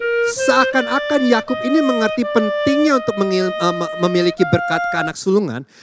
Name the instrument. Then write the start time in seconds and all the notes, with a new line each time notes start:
clarinet
0.00 A#4
0.36 C5
0.72 D5
1.46 D#5
2.21 D5
2.90 D#5
4.37 F5